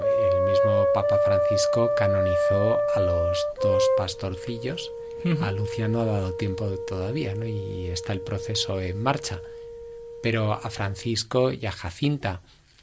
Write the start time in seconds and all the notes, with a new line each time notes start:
0.00 C#5
1.00 D5
3.57 C5
4.05 A#4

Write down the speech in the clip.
El mismo Papa Francisco canonizó a los dos pastorcillos. A Lucia no ha dado tiempo todavía, ¿no? Y está el proceso en marcha. Pero a Francisco y a Jacinta.